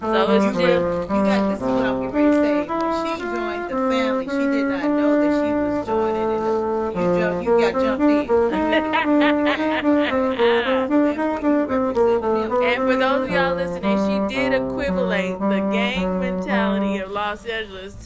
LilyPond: \new Staff \with { instrumentName = "bassoon" } { \time 4/4 \tempo 4 = 113 a8 g8 f4 g4 c4 | d'4 e'4 f'4 c'4 | cis'4 d'2 a4~ | a4 f4 ais8 c'8 d'8 ais8 |
dis'4 d'4 dis'8 d'8 c'8 ais8 | c'8 d'8 dis'8 d'8 c'8 ais8 a8 b8 | c'4 f4 g4 c4 | fis4 g4 fis4 g4 | }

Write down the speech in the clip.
so it's You, still re- you got this is what I'm getting ready to say. When she joined the family, she did not know that she was joining in the you jump you got jumped in. You in the, you in the gang, okay? So therefore you representing them. And for those of y'all listening, she did equivalate the gang mentality of Los Angeles